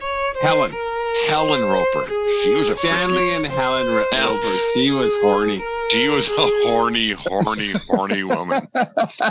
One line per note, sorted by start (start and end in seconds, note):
0.00 0.34 C#5
0.34 0.69 C5
0.71 1.37 A#4
1.37 2.06 C5
2.08 2.76 G#4
2.76 3.46 C#5
3.49 4.17 C5
4.17 4.86 A#4
4.86 5.56 G#4
5.58 6.26 A#4
6.26 6.96 G#4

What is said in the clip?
Helen, Helen Roper. She was a frisky Stanley, and Helen Hel- Roper. She was horny. She was a horny, horny, horny woman.